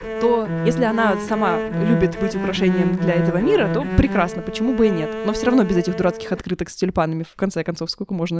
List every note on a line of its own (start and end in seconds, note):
0.02 0.45 A3
0.46 0.85 E3
0.85 1.28 G#3
1.29 1.71 A3
1.71 2.13 E3
2.15 2.34 A3
2.34 2.55 G3
2.56 2.97 F#3
2.97 3.40 E3
3.41 3.60 D3
3.60 3.81 E3
3.83 4.04 F#3
4.05 4.24 G3
4.24 6.37 A3